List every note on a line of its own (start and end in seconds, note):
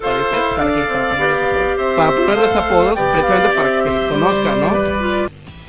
0.00 0.31 F4
0.00 1.17 A4
0.00 0.59 C5
0.00 1.78 F5
0.31 0.58 E4
0.58 0.87 D4
0.58 1.76 D5
0.88 1.17 C4
1.17 1.76 B3
1.17 2.35 G4
1.76 2.34 C4
1.76 2.94 C5
1.76 2.35 E5
2.34 2.93 A3
2.34 2.93 A4
2.34 2.93 F5
2.94 3.53 B3
2.94 5.00 G4
2.94 3.83 D5
2.94 3.23 G5
3.23 3.52 F5
3.53 4.10 C4
3.53 4.11 E5
3.84 4.73 C5
4.10 5.28 G3
4.10 5.28 D5
4.73 5.28 B4
5.00 5.28 F4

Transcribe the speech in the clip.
parecer. ¿Para qué? Para ponerles apodos. Para ponerles apodos, precisamente para que se les conozca, ¿no?